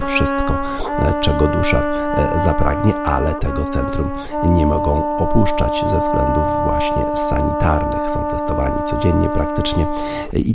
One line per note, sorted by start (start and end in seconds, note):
0.00 0.83 C#4
0.86 3.42 D4
3.42 4.28 C#4
4.29 10.29 D4